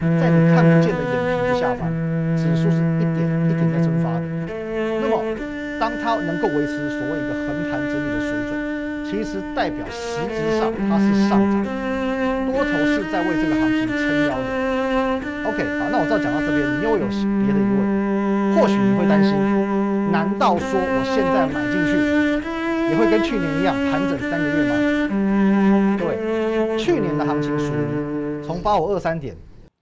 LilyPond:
\new Staff \with { instrumentName = "cello" } { \time 4/4 \tempo 4 = 67 e4 b4 e2~ | e4 a4 d'2~ | d'2. ais8 a8 | g4 c'4 d'8 dis'4 d'8 |
c'4 d'2 g4~ | g2. c'4 | d'4 e'4 cis'4 d'4 | g4 a4 d2 | }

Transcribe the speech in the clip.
在你看不见的眼皮子下方。指数是一点一点在蒸发的，那么当它能够维持所谓一个横盘整理的水准，其实代表实质上它是上涨的，多头是在为这个行情撑腰的。OK，好，那我知道讲到这边，你又有别的疑问了，或许你会担心，难道说我现在买进去，也会跟去年一样盘整三个月吗？各位，去年的行情属于从八五二三点